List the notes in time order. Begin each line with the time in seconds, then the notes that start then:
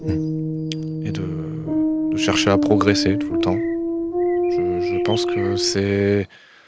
0.00 D#3
1.66 D#4
2.47 D4
3.30 E4
4.12 F4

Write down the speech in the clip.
Hmm. Et de, de, chercher à progresser tout le temps. Je, je pense que c'est